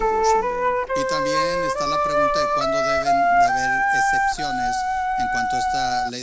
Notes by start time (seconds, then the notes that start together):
0.00 A4
0.42 B4
0.88 C5
1.74 D5
2.60 E5
3.04 F5
3.47 G5
4.36 F#5